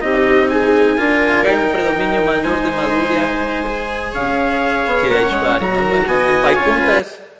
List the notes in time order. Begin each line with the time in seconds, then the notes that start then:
0.00 C4 D#4 G4 D#5
0.49 G#4 G#5
0.97 D4 F4 A#4
1.47 D#4 G5
1.95 D#3
2.42 G#3 C5 G#5
3.66 G#4
4.11 C#4 C#5 F5
4.86 B3
5.07 A#3 C#4 F#5
5.29 G#3
5.59 F#3 F#4 A#5
5.79 A#4
6.06 B3 D#5 G#5
6.54 C#4 F4 C#5
6.79 B4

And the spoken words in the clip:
hay una conciencia Dios. Aunque hay un predominio mayor de Madhurya mm, que de Aishwarya. En, Vaikunta es